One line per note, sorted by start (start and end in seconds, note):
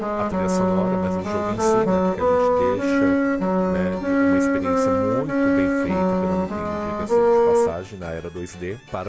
0.00 0.31 G#3
0.31 1.23 F#3
1.23 1.54 G#3
1.56 1.84 A3
1.84 2.15 F#3
2.18 2.76 B3
2.76 3.38 C#4
3.39 4.00 F#3
4.00 4.62 C#4
4.62 5.24 C4
5.27 5.88 C#4
5.88 6.48 F#3
6.48 7.08 G#3
7.08 7.70 A#3